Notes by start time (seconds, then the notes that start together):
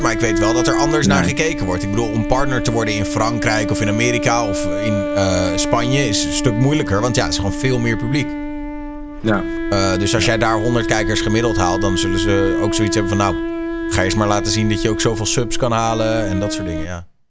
0.00 E4
1.06 D4
9.24 E4
15.83 D#4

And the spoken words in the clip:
Maar ik weet wel dat er anders naar gekeken wordt. Ik bedoel, om partner te worden in Frankrijk of in Amerika of in eh, Spanje is een stuk moeilijker. Want ja, het is gewoon veel meer publiek. Ja. Eh, dus als jij daar 100 kijkers gemiddeld haalt, dan zullen ze ook zoiets hebben van... Nou, ga eens maar laten zien dat je ook zoveel subs kan halen en dat soort dingen, ja.